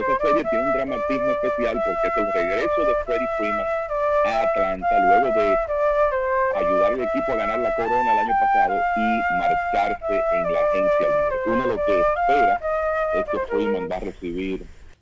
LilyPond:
\new Staff \with { instrumentName = "flute" } { \time 4/4 \tempo 4 = 138 c''8 d''8 e''4 d''2 | e''2 d''4 e''4~ | e''4 d''4 e''4 f''4 | e''4 d''4 c''4 d''4 |
e''2 a''4 g''4 | f''2. e''4 | d''2 c''4 d''4 | f''4 dis''4. d''16 c''16 ais'4 | }